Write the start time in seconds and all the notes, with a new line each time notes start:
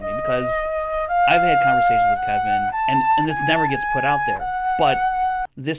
0.00 D#5
1.08 F5
2.15 F#5
2.71 A5
3.28 G#5
3.54 A5
3.68 G#5
4.38 F#5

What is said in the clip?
me because I've had conversations with Kevin, and and this never gets put out there, but this